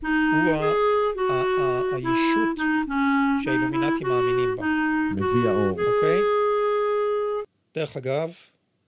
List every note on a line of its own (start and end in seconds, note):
0.02 0.58 D#4
0.58 1.15 G#4
1.15 2.00 F#4
2.02 2.56 E4
2.56 2.84 D#4
2.86 3.43 C#4
3.43 3.71 D#4
3.71 3.99 E4
4.01 4.57 F#4
4.57 5.15 D#4
5.17 5.74 F#4
5.74 7.45 G#4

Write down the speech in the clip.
הוא ה, ה, ה, הישות שהאילומינטי מאמינים בה, מביא האור. אוקיי? דרך אגב,